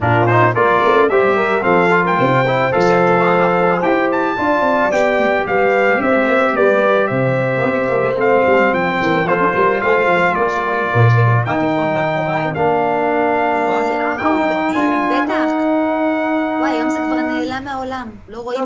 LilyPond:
<<
  \new Staff \with { instrumentName = "trumpet" } { \time 4/4 \tempo 4 = 110 ais'8 c''8 d''4 e''4 f''8. g''16~ | g''4 f''2 g''8 a''8~ | a''4 g''4 f''4 e''4 | d''4 e''2 f''4 |
g''4 c''4 f''4 d''4~ | d''4 g''2 f''4~ | f''2 g''4 gis''4 | fis''1 | }
  \new Staff \with { instrumentName = "horn" } { \time 4/4 f'4 ais'4 c''8 ais'8 a'8. ais'16 | c''1 | d''2 b'4 c''4 | b'4 c''2.~ |
c''8 ais'8 a'8 ais'8 c''4 ais'4~ | ais'1~ | ais'1~ | ais'1 | }
  \new Staff \with { instrumentName = "trombone" } { \time 4/4 d'8 dis'8 f'4 g'4 c'8 f'8~ | f'8 e'8 a'2 g'4 | f'4 g'2.~ | g'2. c'4~ |
c'4 f'2.~ | f'4 dis'2 d'4~ | d'2 dis'4 f'4 | dis'1 | }
  \new Staff \with { instrumentName = "tuba" } { \time 4/4 ais,4 ais8 a8 g4 f4 | c4 f2 e'4 | d'8 c'8 b4 g4 c'4 | g4 c4 c'8 ais8 a8 g8 |
f8 e8 f8 g8 a8 f8 ais4 | ais,4 dis2 ais4~ | ais2 dis'4 d'4 | dis'1 | }
>>